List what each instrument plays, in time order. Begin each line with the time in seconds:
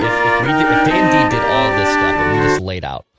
0.00 cello A#3 F4, trumpet D5, flute A#5
0.45 cello D#4, trumpet A#4, flute G5
0.65 cello D4
0.88 cello C4, trumpet D#5, flute A5
1.29 cello A#3 G4, trumpet D5, flute A#5
1.51 cello C4
1.72 cello D4, flute A5
2.16 cello D3 F#4
2.38 trumpet C5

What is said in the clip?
If if we if they indeed did all this stuff that we just laid out,